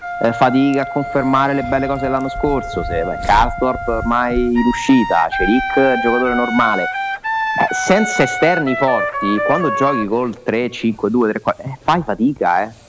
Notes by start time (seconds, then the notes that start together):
0.00 F5
4.54 A#5
5.30 G5
6.25 F#5
6.93 G5
7.23 A5
7.68 F#5
8.65 E5
8.87 D5
9.12 C#5
9.36 D5
9.60 C#5